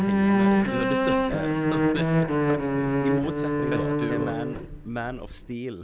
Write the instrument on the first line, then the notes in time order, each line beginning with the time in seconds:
cello
0.00 G3
0.66 C4
1.32 D#3
1.96 E3
2.28 D3
2.58 C#3
3.24 D3